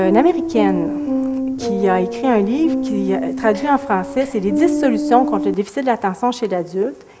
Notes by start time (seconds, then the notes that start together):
0.00 E4
0.54 D4
1.05 C4
1.61 A#3
2.64 C4
3.41 C#4
4.48 D4